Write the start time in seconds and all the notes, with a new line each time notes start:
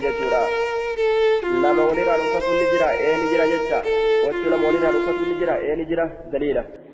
0.00 A#4
0.96 A4
1.42 F4
1.93 A#4
2.40 C5
2.86 A#4
3.83 A4
4.31 F4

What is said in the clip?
جشورا. Lama walirraan uffatuun ni jira ee ni jira jecha wachuu lama walirraan uffatuun ni jira ee ni jira daliila